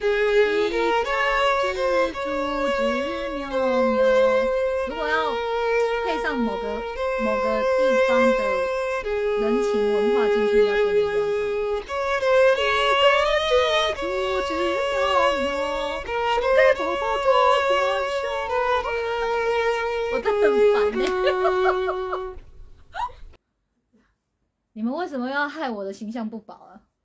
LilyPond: \new Staff \with { instrumentName = "violin" } { \time 4/4 \tempo 4 = 86 gis'4 ais'8 cis''4 c''8 cis''4~ | cis''4 c''2 ais'4~ | ais'2 c''2~ | c''4 gis'2.~ |
gis'4 cis''8 c''8 cis''4 dis''4 | cis''2. ais'8 c''8 | cis''2~ cis''8 b'8 ais'4~ | ais'4 gis'4 fis'2 | }